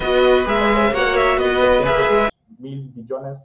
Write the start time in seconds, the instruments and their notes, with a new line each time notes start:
0.00 cello B3, viola F#4, violin B4 D#5
0.45 cello G#3, viola G#4, violin E5
0.91 cello A#3, viola F#4, violin C#5 F#5
1.16 violin E5
1.37 cello B3, violin B4 D#5
1.84 cello A#3, viola G#4, violin E5
2.08 cello G#3